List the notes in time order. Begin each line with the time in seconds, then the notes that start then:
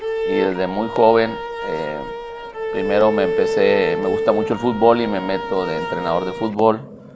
0.00 A4
0.53 A#4
2.53 A4
4.51 A#4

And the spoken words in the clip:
y desde muy joven primero me empecé, me gusta mucho el fútbol y me meto de entrenador de fútbol.